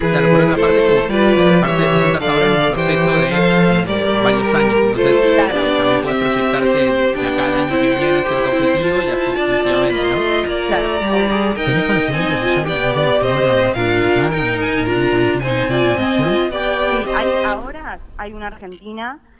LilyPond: <<
  \new Staff \with { instrumentName = "violin" } { \time 4/4 \tempo 4 = 109 b'4 c''4 d''4 e''4 | f''4 g''4 f''4 d''4 | ais'4 c''4 d''4 e''4 | c''4 g''2. |
a''2 b''16 c'''8. ais''4~ | ais''4 g''4 gis''4 g''8 d''8 | dis''4 f''4 g''8 gis''8 ais''4 | gis''2 g''4 dis''4 | }
  \new Staff \with { instrumentName = "violin" } { \time 4/4 gis'4 a'4 b'4 cis''4 | d''4 c''2 ais'4~ | ais'4 a'4 g'2~ | g'2 c''2~ |
c''4 d''4 dis''4 d''4~ | d''4 dis''2 d''4 | c''4 ais'2. | c''8 d''8 dis''4 d''4 c''4 | }
  \new Staff \with { instrumentName = "viola" } { \time 4/4 e'2 f'4 g'4 | a'4 g'4 a'4 g'4~ | g'4 f'8 e'8 d'4 c'4~ | c'4 d'4 e'8 f'8 g'8 e'8 |
f'1 | g'8 gis'8 ais'4 dis'8 f'8 g'4~ | g'4 f'4 dis'4 f'4 | dis'8 f'8 c'8 f'8 g'2 | }
  \new Staff \with { instrumentName = "cello" } { \time 4/4 e4 a4 g8 f8 e4 | d4 e4 f4 g4~ | g4 a4 b4 c'4~ | c'4 b4 c'8 d'8 e'8 c'8 |
f'8 e'8 d'8 c'8 ais8 a8 ais8 a8 | g4 dis'4 c'4 b4 | c'4 d'4 dis'4 d'4 | c'2 b4 c'4 | }
>>